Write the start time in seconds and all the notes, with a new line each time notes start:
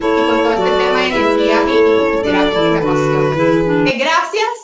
0.00 A3 E4 A4 C#5
0.56 F#3 F#4 D5
1.09 G#3 E4 B4 E5
1.38 D5
1.67 A3 A4 C#5
1.97 C#4
2.23 F#3 D4 D5
2.52 E3 E4
2.79 D3 F#4 B4
3.33 E3 E4 G#4
3.65 D4